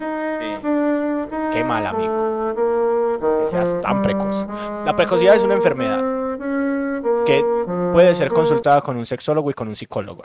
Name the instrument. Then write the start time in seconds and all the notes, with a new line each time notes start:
bassoon
0.00 D#4
0.62 D4
1.31 D#4
1.90 A3
2.55 A#3
3.20 D#3
3.50 F3
3.86 G3
4.47 G#3
5.10 A#3
5.76 C4
6.38 C#4
7.02 A#3
7.66 F3
8.29 A#3